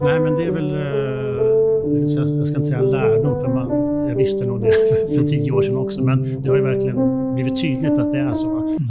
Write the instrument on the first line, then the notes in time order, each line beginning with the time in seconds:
tuba
0.01 B3
0.46 F#3
0.90 G#3
1.37 A3
1.83 D3
2.77 G3
3.00 A3
3.23 B3
3.43 C4
3.69 D4
4.14 G3
4.62 A3
5.08 D3
5.51 G3
5.96 C3
6.46 G3
6.96 C4
7.83 D4
8.31 D#4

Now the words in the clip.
Nej, men det är väl... Uh, jag ska inte säga en lärdom, för man, jag visste nog det för, för tio år sedan också. Men det har ju verkligen blivit tydligt att det är så. Mm.